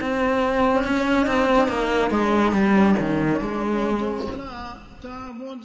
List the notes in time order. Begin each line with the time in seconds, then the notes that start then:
0.00 C4
0.83 C#4
1.26 C4
1.68 A#3
2.10 G#3
2.52 G3
2.98 D#3
3.41 G#3